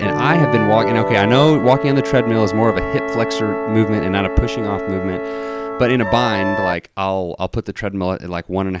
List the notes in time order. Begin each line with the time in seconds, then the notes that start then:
0.00 D3 D4 F#4 D5
0.75 G3 B4 E5
1.49 A3 C#4 A4
5.99 E4 C#5 A5